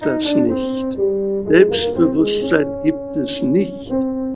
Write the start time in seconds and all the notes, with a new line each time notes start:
0.01 D#4
0.24 D4
0.49 C4
0.97 G3
1.45 G#3
1.70 A#3
1.95 C4
2.18 G#3
2.41 C#4
3.89 C4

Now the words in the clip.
das nicht. Selbstbewusstsein gibt es nicht